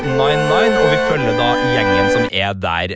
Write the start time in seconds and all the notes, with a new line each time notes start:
0.00 A3 A4 F#5
0.07 C5
1.14 B3 D4 B4 G5